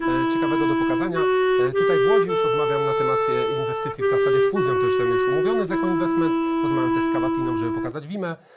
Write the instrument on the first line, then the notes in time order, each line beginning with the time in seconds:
clarinet
0.00 E4
1.12 F#4
1.72 G4
2.25 A4
3.99 G4
4.52 F#4
5.67 E4